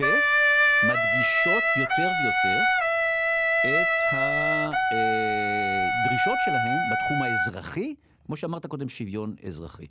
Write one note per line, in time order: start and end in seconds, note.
0.01 0.93 D5
0.93 1.87 E5
1.89 2.80 F#5
2.80 4.68 E5
4.72 7.50 F#5